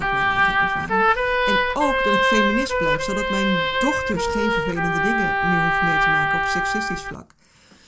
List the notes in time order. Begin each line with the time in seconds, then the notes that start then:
0.00 G4
0.89 A4
1.15 B4
1.80 C5
2.69 B4
2.98 C5
4.15 A#4
4.75 G4